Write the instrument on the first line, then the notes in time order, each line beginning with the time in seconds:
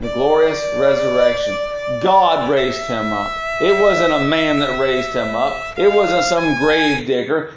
violin
0.03 D5
2.56 E5
5.76 F5
6.37 G#5